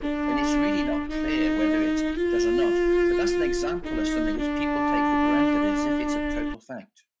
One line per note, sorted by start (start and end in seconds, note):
0.02 1.09 D4
1.09 2.16 D#4
2.16 3.80 F4
3.84 4.38 D#4
4.38 6.55 D4